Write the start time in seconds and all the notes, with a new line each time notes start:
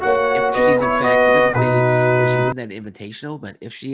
0.00 A#3 F#4 C#5 F#5
0.53 B3 B4 D#5
0.79 E4 C#5
1.01 F#4 D#5
1.54 B2 D#4 F#4 B4